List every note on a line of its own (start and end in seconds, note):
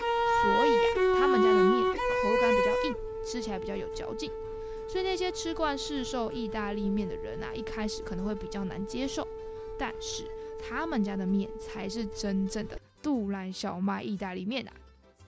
0.00 0.95 A#4
0.95 1.94 F#4
1.96 2.92 B4
2.92 12.76 A4